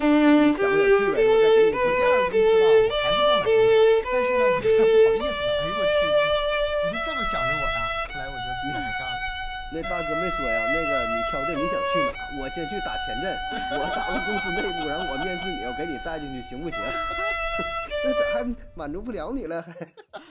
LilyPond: \new Staff \with { instrumentName = "violin" } { \time 4/4 \tempo 4 = 104 d'4 g'4 a'4 b'4 | a'4 d''4 a'4 b'4 | a'4 d''2. | e''2 fis''2~ |
fis''4 e''2. | cis''4 fis''2.~ | fis''1~ | fis''4 e''2 d''4 | }